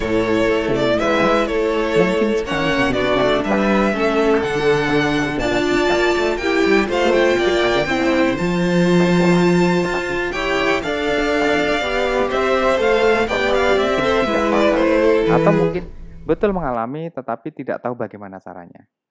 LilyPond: <<
  \new Staff \with { instrumentName = "violin" } { \time 4/4 \tempo 4 = 122 cis''4. d''8 e''4 cis''4~ | cis''4 fis''4 d''4 e''4~ | e''4 fis''2 a''4~ | a''4 g''4 f''8 g''4.~ |
g''4 a''2.~ | a''4 g''4 f''2~ | f''4 e''4 f''4 g''8 f''8 | e''4. d''8 c''4 b'4 | }
  \new Staff \with { instrumentName = "violin" } { \time 4/4 a'2 b'4 a'4~ | a'4 cis''4 fis'4 b'4 | a'2. d''4~ | d''4 g'4 c''4 d''4 |
c''1~ | c''4 cis''4 d''2~ | d''4 c''2 d''4~ | d''8 c''8 b'4. a'4 gis'8 | }
  \new Staff \with { instrumentName = "viola" } { \time 4/4 e'1~ | e'4 cis'4 d'2 | cis'4 d'2 f'4~ | f'4 e'4 f'2 |
e'4 f'2.~ | f'4 g'4 a'2 | g'2 a'4 g'4~ | g'8 a'8 e'2. | }
  \new Staff \with { instrumentName = "cello" } { \time 4/4 a,4 a4 gis4 a4~ | a4 ais4 b8 a8 g4 | a4 d2 d'4 | ais8 a8 ais8 g8 a4 ais4 |
c'4 f2. | f'4 e'4 d'2 | b4 c'4 a4 b4 | c'4 gis4 a4 e4 | }
>>